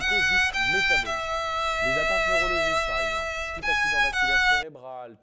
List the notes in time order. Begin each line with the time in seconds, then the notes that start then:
0.00 F#5
0.53 G5
1.05 E5
3.62 G#5
4.13 F#5